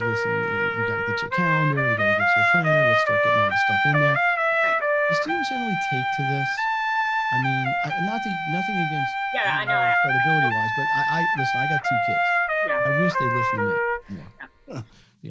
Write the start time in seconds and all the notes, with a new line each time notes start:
0.00 A#4
1.30 C5
1.76 D5
1.98 D#5
2.19 F5
2.63 D#5
3.06 D5
3.50 G5
3.93 D5
4.15 F5
4.36 E5
4.81 D5
5.28 G5
6.57 A5
7.43 G5
7.65 F5
7.89 G5
9.66 F5
10.08 G5
10.50 A5
11.37 G5
11.83 F5
12.48 D#5
12.68 D5
13.14 C5
13.57 A#4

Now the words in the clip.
listen, we got to get you a calendar, we got to get you a planner, let's start getting all the stuff in there. Right. The students generally take to this I mean, I, not the nothing against yeah, I know, credibility I wise, but I, I listen. I got two kids. Yeah, I wish they listen to me more. Yeah. be